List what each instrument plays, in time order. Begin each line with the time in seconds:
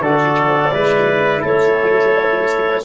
0.00 tuba D3, trombone F#4, trumpet A4, clarinet D5
0.71 tuba G#3, trombone E4, trumpet B4
1.41 tuba A3, trumpet A4, clarinet C#5